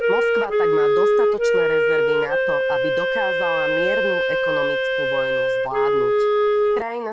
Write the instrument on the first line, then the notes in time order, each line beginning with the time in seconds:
clarinet
0.00 A#4
0.48 G#4
1.37 A#4
2.27 C5
5.71 G#4